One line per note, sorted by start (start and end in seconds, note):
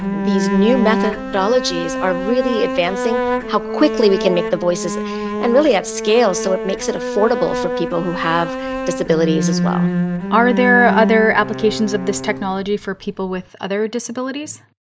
0.00 1.13 G3
1.14 2.84 C4
2.84 3.41 B3
3.42 4.52 A3
4.52 5.65 G#3
5.67 6.78 A3
6.78 7.91 B3
7.91 9.04 C4
9.08 10.19 F3
10.19 11.33 G3
11.33 12.46 C3